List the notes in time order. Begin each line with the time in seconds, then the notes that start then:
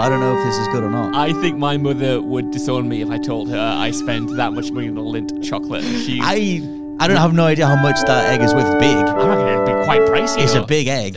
0.00 G3 G4 D5 A#5
0.75 D4 A5
1.54 F#4
7.62 E4 G5
7.99 C#4 A4
8.37 D4 F#5
9.13 G3 B4 E5
9.88 A3 C#4 A4